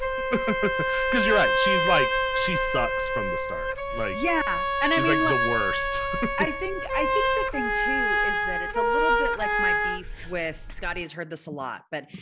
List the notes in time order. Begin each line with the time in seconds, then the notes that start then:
0.00 C5
3.76 C#5
6.88 C5
7.53 G#4
8.74 A#4
9.38 G#4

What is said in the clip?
because you're right. She's like she sucks from the start. Like yeah and i mean like, like, the worst. i think i think the thing too is that it's a little bit like my beef with scotty has heard this a lot but